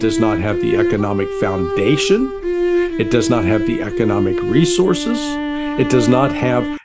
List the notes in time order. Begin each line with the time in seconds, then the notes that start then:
0.00 E4
0.50 F4
0.97 G4
2.42 F4
2.90 E4
3.88 F4
4.84 D4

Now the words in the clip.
does not have the economic foundation, it does not have the economic resources, it does not have